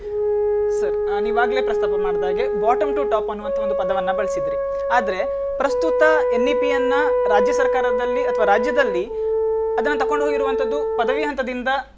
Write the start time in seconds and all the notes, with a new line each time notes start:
0.00 G#4
3.41 C#5
5.66 B4
9.06 A4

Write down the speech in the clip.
ಸರ್ ನೀವಾಗಲೇ ಪ್ರಸ್ತಾಪ ಮಾಡಿದಾಗೆ ಬಾಟಮ್ ಟು ಟಾಪ್ ಅನ್ನುವಂಥ ಒಂದು ಪದವನ್ನು ಬಳಸಿದ್ರಿ. ಆದರೆ ಪ್ರಸ್ತುತ ಎನ್ ಇ ಪಿಯನ್ನು ರಾಜ್ಯ ಸರ್ಕಾರದಲ್ಲಿ ಅಥವಾ ರಾಜ್ಯದಲ್ಲಿ ಅದನ್ನು ತಗೊಂಡು ಹೋಗಿರುವಂಥದ್ದು ಪದವಿ ಹಂತದಿಂದ